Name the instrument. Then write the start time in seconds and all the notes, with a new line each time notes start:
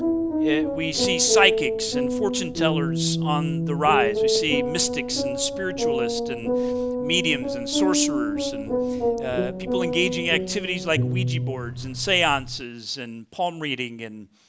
tuba
0.00 E4
0.30 D#4
0.62 C#4
0.98 B3
1.27 A3
1.91 B3
2.55 E3
3.86 G#3
4.14 A3
4.50 B3
5.15 C#4
5.78 A#3
6.45 B3
7.41 C#4
7.72 D4
8.34 C#4
8.69 B3
9.00 A#3
9.36 F#3
9.66 B3
10.29 F#3
10.95 B2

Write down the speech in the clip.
it, eh, we see psychics and fortune tellers on the rise. We see mystics and spiritualists and mediums and sorcerers and uh, people engaging in activities like Ouija boards and seances and palm reading and